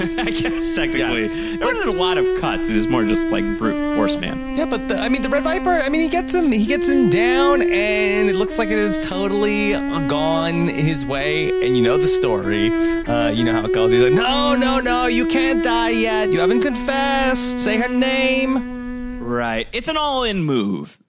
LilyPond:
\new Staff \with { instrumentName = "viola" } { \time 4/4 \tempo 4 = 99 e'2. fis'4 | e'2 d'4 c'4~ | c'2. f'4~ | f'4 fis'4 dis'4 cis'4~ |
cis'2~ cis'8 fis'4.~ | fis'8 e'4 d'8 e'8 fis'4 b8~ | b8 e'2 fis'4 b8~ | b1 | }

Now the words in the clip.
I guess technically yes. there wasn't a lot of cuts. It was more just like brute force man. Yeah, but the, I mean, the Red Viper. I mean, he gets him. He gets him down, and it looks like it is totally gone his way. And you know the story. Uh, you know how it goes. He's like, "No, no, no, you can't die yet. You haven't confessed. Say her name." Right. It's an all in move.